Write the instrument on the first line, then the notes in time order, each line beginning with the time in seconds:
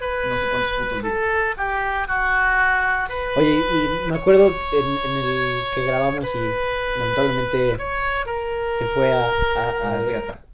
oboe
0.00 B4
1.03 A4
1.57 G4
2.07 F#4
3.08 B4
4.13 C#5
6.22 B4
7.78 C#5
8.25 A#4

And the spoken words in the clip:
no sé cuántos putos días. Oye, y me acuerdo en, en el que grabamos y lamentablemente se fue a... a, A la a- riata.